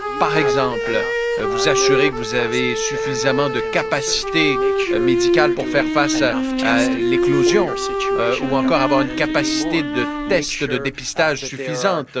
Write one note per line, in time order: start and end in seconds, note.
0.00 0.70 G#4
0.70 1.40 A#4
1.41 2.11 G4
2.11 4.21 A4
4.22 4.86 G4
4.86 5.55 F4
5.61 6.29 D#4
6.29 6.97 C4
6.97 7.67 F4
7.67 8.37 G4
8.38 8.73 C4
8.73 9.07 D4
9.07 9.75 D#4
9.75 10.44 D4